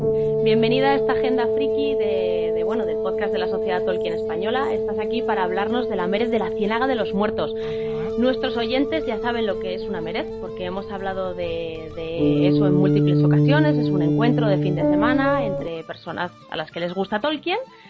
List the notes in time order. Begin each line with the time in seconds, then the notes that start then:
0.00 A3
12.17 D3
14.79 D4
15.19 C#4